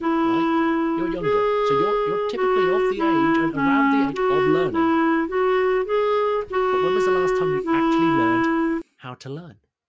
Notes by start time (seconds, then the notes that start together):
0.00 E4
1.20 G#4
2.34 F#4
2.96 E4
3.52 C#4
4.12 F#4
4.70 E4
5.28 F#4
5.85 G#4
6.50 F#4
7.63 E4